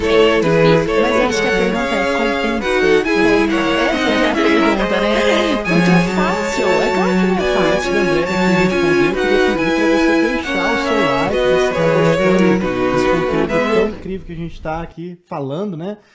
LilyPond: <<
  \new Staff \with { instrumentName = "violin" } { \time 4/4 \tempo 4 = 138 cis''4 b'4 cis''4 fis''4 | f''2 fis''4 gis''4 | fis''2 e''4 dis''4~ | dis''4 gis''4 a''2~ |
a''4 gis''2 a''4 | gis''4 fis''4 gis''2 | fis''4 e''4 dis''4 cis''4~ | cis''4 b'2 e''4 | }
  \new Staff \with { instrumentName = "violin" } { \time 4/4 a'4 gis'4 a'8 b'8 cis''4~ | cis''2 b'8 a'8 gis'4 | cis''4 dis''4 gis'8 ais'8 c''4~ | c''4 cis''2.~ |
cis''4 d''4 cis''2~ | cis''4 b'2. | cis''2 b'2 | ais'4 fis'2 b'8 a'8 | }
  \new Staff \with { instrumentName = "viola" } { \time 4/4 e'2. a'4 | gis'2 fis'4 e'4~ | e'4 dis'4 e'4 gis'4~ | gis'2. fis'4~ |
fis'2 f'4 fis'4 | f'4 fis'4 e'2 | cis'2 fis'4 gis'4 | fis'8 e'8 dis'4. cis'8 b4 | }
  \new Staff \with { instrumentName = "cello" } { \time 4/4 a4 e4 a4 gis8 fis8 | cis'2 dis'4 e'4 | ais4 c'4 cis'4 gis4~ | gis4 f4 fis8 gis8 a4 |
fis4 b4 cis'4 fis4 | cis'4 dis'4 e'2 | ais2 b4 e4 | fis4 b,4 b8 a8 gis4 | }
>>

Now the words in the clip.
gente. Difícil ter Mas filho. acho que a pergunta é, compensa no Opa. fim? Essa que é a pergunta, né? Porque é fácil. É claro que não é Bom, e antes fácil. da André aqui responder, eu queria pedir para você deixar o seu like, né? Se você tá gostando desse conteúdo tão incrível que a gente está aqui falando, né?